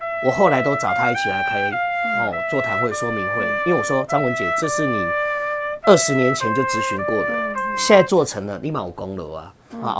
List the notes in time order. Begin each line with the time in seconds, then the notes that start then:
0.00 E5
0.87 F5
1.14 G5
1.72 F5
2.31 E5
2.90 D5
4.08 E5
4.63 D5
5.83 E5
6.40 C5
6.98 D5
7.54 C5